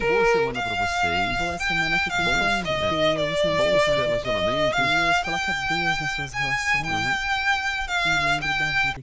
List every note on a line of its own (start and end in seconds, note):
0.00 0.51 A#4
0.54 1.59 F5
1.59 2.09 G5
2.09 2.62 F5
2.64 3.17 D#5
3.17 4.22 D5
4.24 4.72 D#5
4.72 5.23 F5
5.23 6.28 G5
6.33 6.83 G#5
6.83 7.87 G5
7.87 8.40 F5
8.41 8.94 G5